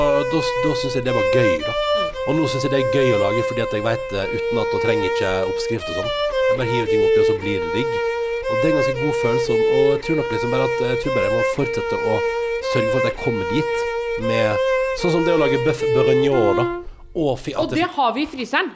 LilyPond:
\new Staff \with { instrumentName = "violin" } { \time 4/4 \tempo 4 = 114 b'2 c''4 d''4 | c''1 | ais'2. dis''8 d''8 | c''8 ais'8 a'4 ais'2 |
c''4 ais'4 a'4 ais'4~ | ais'4 c''4 ais'2 | c''4 ais'2 c''4~ | c''8 ais'4. a'4 f'4 | }